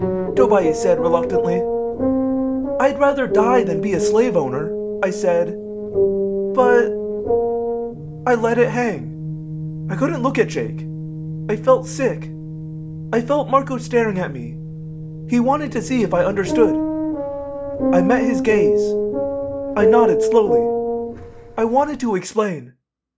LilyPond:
\new Staff \with { instrumentName = "tuba" } { \time 4/4 \tempo 4 = 91 fis8 gis8 ais8 b8 ais4 c'4 | cis'4 g4 gis2~ | gis4 g4 gis4 ais4 | dis1~ |
dis1~ | dis1~ | dis4 dis'4 cis'4 c'4 | gis4 cis'4 a4 ais4 | }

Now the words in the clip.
Tobias said reluctantly. I'd rather die than be a slave owner, I said. But. I let it hang. I couldn't look at Jake. I felt sick. I felt Marco staring at me. He wanted to see if I understood. I met his gaze. I nodded slowly. I wanted to explain.